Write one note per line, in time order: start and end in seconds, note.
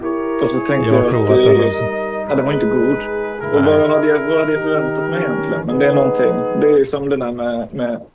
0.00 1.13 E4
0.00 0.55 G4
0.00 0.58 A#4
0.00 1.12 C#5
0.55 1.11 G#4
0.55 1.15 G#4
1.11 2.27 G3
1.11 3.37 D#4
1.11 2.27 A#4
1.11 2.26 D#5
2.27 3.41 G#3
2.27 4.51 G#4
2.27 3.40 B4
3.40 4.52 C#3
3.40 4.53 E4
3.40 5.67 A#4
4.51 5.65 D#3
4.51 5.09 D#4
4.51 5.64 G4
5.10 5.67 C#4
5.67 6.80 G#3
5.67 6.81 B3
5.67 6.81 D#4
5.67 6.81 G#4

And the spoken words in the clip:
Och så tänkte Jag jag, har att provat det, den också. Ja, den var inte god. Och vad hade, jag, vad hade jag förväntat mig egentligen? Men det är någonting. Det är ju som det där med, med